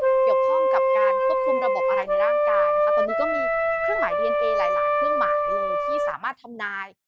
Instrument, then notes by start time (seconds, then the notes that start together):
saxophone
0.00 C5
2.06 D5
3.06 E5
4.08 D5